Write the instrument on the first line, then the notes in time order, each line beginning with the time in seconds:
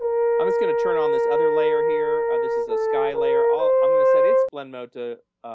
horn
0.00 A#4
2.68 A4
3.14 A#4
3.58 C5